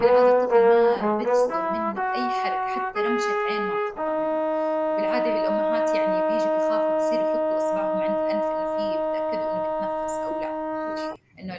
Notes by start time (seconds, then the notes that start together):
0.00 B3
0.49 A#3
1.00 G#3
1.24 B3
1.49 E4
1.95 F#4
2.94 G#4
3.97 D#4